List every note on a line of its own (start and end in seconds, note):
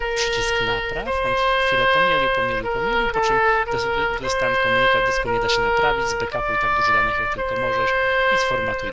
0.00 1.05 A#4
1.06 2.63 C5
2.63 3.13 A#4
3.13 3.66 A4
3.66 4.19 A#4
4.22 5.26 C5
5.26 6.31 A#4
6.32 7.37 D5
7.37 8.92 C5